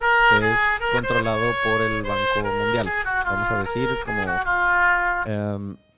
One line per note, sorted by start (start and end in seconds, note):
0.01 0.41 A#4
0.41 0.80 G#4
0.80 1.00 A#4
1.03 1.23 C5
1.23 2.03 C#5
2.03 2.43 C5
2.43 2.84 A#4
2.85 3.04 G#4
3.04 3.24 F#4
3.24 3.64 F4
3.64 4.05 A#4
4.06 4.26 G#4
4.26 4.44 F#4
4.44 5.26 F4